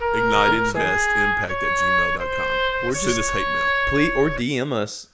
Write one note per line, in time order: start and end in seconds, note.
0.00 0.73 A#4
0.74 1.47 G#4
1.48 2.19 C#5
2.19 2.92 C5
2.93 4.39 C#5